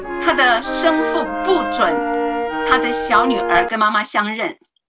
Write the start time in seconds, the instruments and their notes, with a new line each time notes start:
0.00 bassoon C#3, clarinet F4, oboe G#4, flute C#5
0.61 bassoon C4, clarinet D#4, oboe G4, flute D#5
0.96 bassoon A#3
1.24 bassoon G#3, oboe C5, flute F5
1.83 bassoon A#3, clarinet D4, oboe A#4
2.47 bassoon D#3, clarinet D#4, flute G5
3.10 bassoon A#3, clarinet F4, flute F5
3.42 oboe G#4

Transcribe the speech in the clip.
他的生父不准他的小女儿跟妈妈相认。